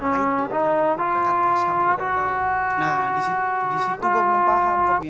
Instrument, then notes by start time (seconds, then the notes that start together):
trombone
0.00 C#4
0.50 D#4
0.98 F4
1.99 F#4
4.01 F4